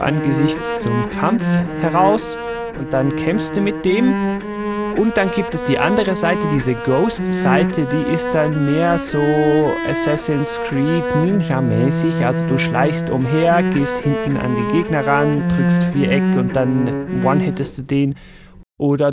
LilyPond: \new Staff \with { instrumentName = "cello" } { \time 4/4 \tempo 4 = 109 dis4 ais8 gis8 g8 f8 dis4 | ais4 dis2 g4 | gis4 ais4 b4 gis4 | ais4 fis4 b4. cis'8~ |
cis'8 dis'4 e'4 ais4 b8~ | b8 e2.~ e8 | ais8 fis8 b8 a8 gis4 a4 | f4 fis4 cis4 fis4 | }